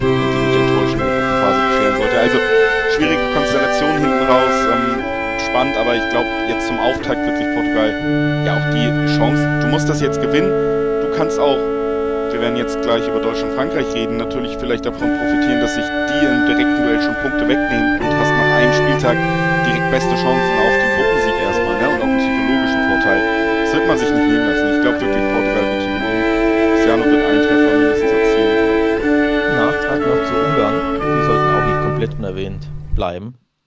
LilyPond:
<<
  \new Staff \with { instrumentName = "oboe" } { \time 4/4 \tempo 4 = 60 c''4 e''4 fis''4 g''4 | e''4 g''2 fis''4~ | fis''2 e''2~ | e''2. fis''4~ |
fis''4. g''8 a''4 g''4 | a''2 g''2 | fis''4 g''2 fis''4 | g''4 fis''4 e''4 d''4 | }
  \new Staff \with { instrumentName = "violin" } { \time 4/4 g'4 c''2 d''4 | c''4 a'2.~ | a'1~ | a'1~ |
a'2 d''4 c''4~ | c''2~ c''8 ais'8 a'4~ | a'4 b'4 a'2~ | a'1 | }
  \new Staff \with { instrumentName = "cello" } { \time 4/4 e'4 g'4 a'4 g'4~ | g'4 e'2 d'4~ | d'2 cis'2~ | cis'2. d'4~ |
d'2 fis'4 g'4~ | g'4 f'4 e'2 | d'2 e'4 d'4 | e'4 d'4 cis'4 fis'4 | }
  \new Staff \with { instrumentName = "tuba" } { \time 4/4 c4 c'4 b8 a8 b4 | c'4 cis'2 d'4 | d2 a2~ | a2. d'4~ |
d'2 d4 e4 | f8 g8 a8 ais8 c'4 cis'4 | d'4 g4 cis'4 d'4 | cis'4 d'4 a4 d4 | }
>>